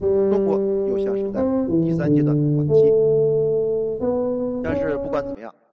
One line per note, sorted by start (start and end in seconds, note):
0.00 1.34 G3
1.35 1.68 C4
1.68 2.02 E3
2.02 2.68 D3
2.68 4.00 A3
4.00 4.67 B3
4.68 5.35 C#4